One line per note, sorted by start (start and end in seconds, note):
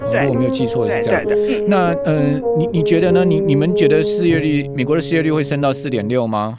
0.00 0.31 C#4
0.33 0.58 C4
0.58 1.19 A#3
1.24 1.85 G#3
1.86 2.15 C#4
2.15 2.42 C4
2.42 2.72 A#3
2.75 3.06 G#3
3.08 3.67 G3
3.67 4.28 G#3
4.29 6.13 C#3